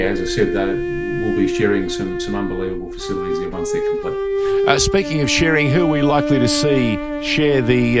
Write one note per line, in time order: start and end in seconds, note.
0.00 2.99 F4
2.99 3.49 G4
3.52 4.01 G#4
4.01 5.00 G4
5.00 7.99 D4